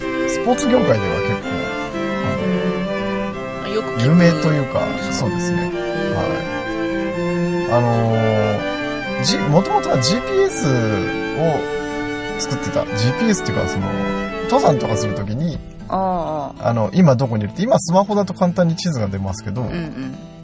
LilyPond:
<<
  \new Staff \with { instrumentName = "violin" } { \time 4/4 \tempo 4 = 126 c''4 d''4 g''4 f''4 | e''4 d''2 e''4~ | e''2 f''4 a''4 | g''2. a''4~ |
a''4 f''4 g''4. f''8 | e''2 g''2 | fis''2. g''4 | fis''4 e''2 d''4 | }
  \new Staff \with { instrumentName = "violin" } { \time 4/4 g'4. a'8 b'4 c''4~ | c''2 b'4 c''4~ | c''1 | d''4 c''2.~ |
c''4 d''2 c''8 b'8 | c''2 a'2~ | a'2. b'4 | fis'4 b'4 a'2 | }
  \new Staff \with { instrumentName = "viola" } { \time 4/4 e'4 d'4 g'4 c'8 d'8 | e'8 c'8 a'4 g'2~ | g'2 c'4 f'4~ | f'4 e'8 d'8 e'4 f'4~ |
f'8 g'8 a'4 d'4 g'4~ | g'2 e'2 | d'1~ | d'2 cis'4 fis'4 | }
  \new Staff \with { instrumentName = "cello" } { \time 4/4 c'4 b4 a8 g8 a4 | g4 fis4 g4 c4~ | c4 c'4 gis8 g8 f4 | ais8 g8 c'8 ais8 a8 g8 f4 |
f'8 e'8 d'8 c'8 b8 a8 g4 | c'2 cis'2 | d'2 cis'4 b4 | a4 g4 a4 d4 | }
>>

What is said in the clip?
スポーツ業界では結構あの、うん。よく有名というかそうですね。はい。あの もともとは GPS を 作ってた。GPS っていうかその登山とかするときに あの今どこにいるって今スマホだと簡単に地図が出ますけど、うんうん。